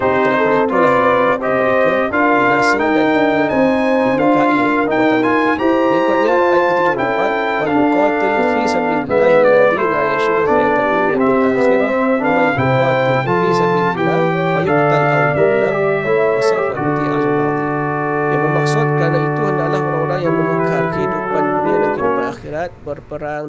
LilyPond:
<<
  \new Staff \with { instrumentName = "trumpet" } { \time 4/4 \tempo 4 = 86 c''4 d''4 dis''4 f''4 | g''4 gis''4 f''4 g''8 gis''8 | ais''4 a''4 g''4 f''4~ | f''4 e''8 d''8 c''4 d''4 |
e''4. f''8 g''4 a''4 | g''4 f''4 e''2 | d''1~ | d''4 cis''8 b'8 a'4 b'8 cis''8 | }
  \new Staff \with { instrumentName = "horn" } { \time 4/4 g'8 a'8 b'4 c''4 ais'4~ | ais'4 c''4. ais'4. | c''2 a'2~ | a'4 b'4 a'4. g'8~ |
g'4 c''8 b'8 c''4 a'4 | b'8 cis''8 d''2 cis''4 | a'1~ | a'4 g'4 fis'2 | }
  \new Staff \with { instrumentName = "trombone" } { \time 4/4 dis'4 f'4 g'4 f'4 | dis'2 f'4 dis'8 f'8 | g'4 f'4 e'4 d'4~ | d'4 b4 e'4 d'4 |
c'8 b8 c'8 d'8 e'4 f'4 | g'4 a'4 ais'8 g'8 e'8 a'16 g'16 | fis'1~ | fis'4 e'4. d'4 cis'8 | }
  \new Staff \with { instrumentName = "tuba" } { \time 4/4 c'2. d'4 | dis'8 d'8 c'4 d'4 dis'4 | e'4 f'4 cis'4 d'4 | b4 gis4 a4 b4 |
c'2 c4 f4 | e4 d4 g4 a4 | d1~ | d4 e4 fis4 gis8 ais8 | }
>>